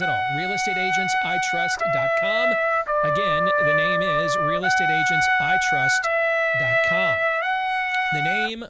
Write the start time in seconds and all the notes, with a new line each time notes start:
0.00 F#5
1.79 E5
2.86 D5
4.62 F#5
6.03 E5
7.41 F#5